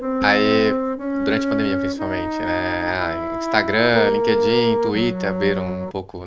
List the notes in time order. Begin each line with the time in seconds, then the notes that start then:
0.00 C4
0.97 C#4
1.98 D#4
2.98 E4
3.93 A#3
4.93 F#3